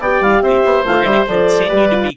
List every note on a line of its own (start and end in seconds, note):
0.00 0.20 B3
0.00 0.85 G4
0.00 0.42 D5
0.00 0.22 G5
0.20 0.41 G3
0.20 0.42 F5
0.41 0.62 C4
0.41 1.67 C5
0.41 0.84 E5
0.65 0.84 B3
0.84 1.04 A3
0.84 1.05 F4
0.84 1.03 F5
1.03 1.25 G3
1.03 1.26 G4
1.03 1.24 E5
1.27 1.69 F3
1.27 1.68 A4
1.27 2.10 D5
1.67 2.10 G3
1.67 1.89 G4
1.67 2.09 B4
1.91 2.10 F4